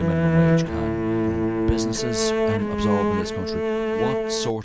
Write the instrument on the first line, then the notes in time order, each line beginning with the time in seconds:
cello
0.00 E3
0.66 A2
1.96 A3
2.59 G#3
3.24 A3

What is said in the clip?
of minimum wage can mm businesses um, absorb in this country? What sort